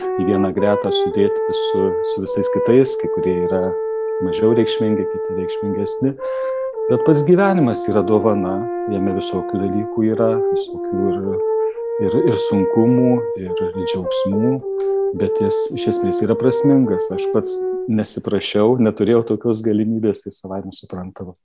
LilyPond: \new Staff \with { instrumentName = "horn" } { \time 4/4 \tempo 4 = 107 fis'4 b'8 g'8 a'2 | b'4 a'2.~ | a'2. c''4 | a'4 f'2.~ |
f'2 g'4 f'4 | a'4 ais'2. | a'8 ais'8 c''8 a'8 g'4 a'4 | f'4 ais'4 a'8 g'8 fis'4 | }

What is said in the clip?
į vieną gretą sudėti su, su visais kitais, kai kurie yra mažiau reikšmingi, kiti reikšmingesni. Bet pats gyvenimas yra dovana, jame visokių dalykų yra, visokių ir, ir, ir sunkumų, ir džiaugsmų, bet jis iš esmės yra prasmingas. Aš pats nesiprašiau, neturėjau tokios galimybės, tai savai nesuprantama.